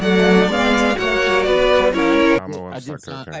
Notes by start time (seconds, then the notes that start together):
0.00 F#3 A3 D5 F#5
0.47 G#3 B3 F5
0.94 A#3 F#4 C#5 F#5
1.43 B3 B4 D5
1.93 C#4 E4 A#4 C#5